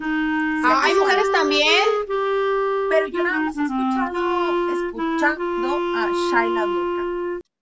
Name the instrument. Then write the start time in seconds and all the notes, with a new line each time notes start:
clarinet
0.00 D#4
0.81 G4
1.63 G#4
2.07 G4
3.11 F4
3.29 D#4
3.54 D4
3.67 C4
4.11 F4
4.94 E4
5.36 F4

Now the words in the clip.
Ah, hay mujeres también. Pero yo nada más he escuchado, escuchado a Shaila Durka.